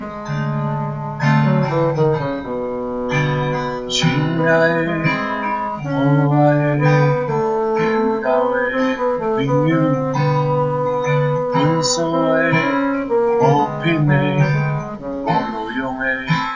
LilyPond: \new Staff \with { instrumentName = "bassoon" } { \time 4/4 \tempo 4 = 124 gis2. fis8 e8 | dis8 cis8 b,2.~ | b,4 b4 gis2 | cis'4 d'4 b4 a4~ |
a4 b4 c'8 b8 a8 b8 | c'4 b2.~ | b4 c'4 cis'4 ais4 | gis4 fis4 gis4 cis4 | }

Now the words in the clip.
亲爱的、可爱的、缘投的朋友，分手的、无品的。